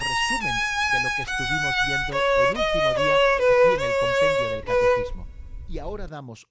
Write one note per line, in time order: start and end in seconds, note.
0.00 0.40 A#5
0.40 1.25 G#5
1.27 2.11 F#5
2.12 2.54 C#5
2.55 2.96 D#5
2.96 3.39 C#5
3.39 3.78 B4
3.78 4.62 C#5
4.66 5.09 B4